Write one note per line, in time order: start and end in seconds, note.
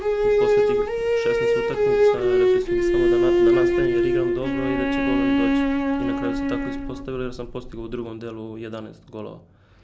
0.00 0.87 G#4
0.87 1.74 A#4
1.74 2.18 G#4
2.18 2.63 F#4
2.66 4.41 F4
4.41 7.06 C#4